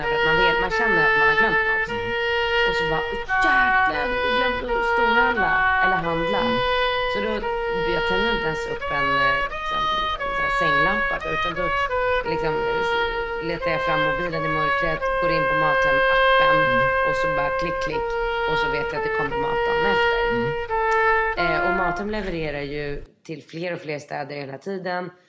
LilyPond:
\new Staff \with { instrumentName = "oboe" } { \time 4/4 \tempo 4 = 87 ais'4 a'4.~ a'16 ais'4~ ais'16~ | ais'8. fis'4 b'4 ais'4 fis'16~ | fis'8. b'2 ais'4~ ais'16~ | ais'8. cis''4 dis''4 cis''4~ cis''16~ |
cis''16 dis''8 cis''8 b'8 ais'2 c''16~ | c''8. cis''4 c''2~ c''16~ | c''2 ais'4. a'8 | ais'2 a'4 f'4 | }